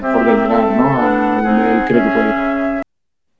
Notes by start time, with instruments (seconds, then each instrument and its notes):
0.00 bassoon C4, clarinet C4, oboe G4, flute E5
0.25 bassoon A#3
0.47 bassoon A3, oboe A4
0.95 bassoon B3, clarinet D4, flute F#5
1.42 bassoon C4, clarinet D#4, oboe G#4
1.89 bassoon C#4, clarinet C#4, flute E5
2.35 bassoon C#3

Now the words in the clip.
mejor de llegar, ¿no? A donde él cree que puede